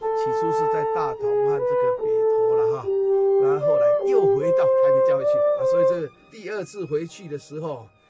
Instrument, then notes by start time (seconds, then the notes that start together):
horn
0.01 A4
1.19 G#4
1.57 B4
1.99 A4
2.83 G4
3.60 D5
4.00 G4
4.40 C5
5.20 D5
5.58 C5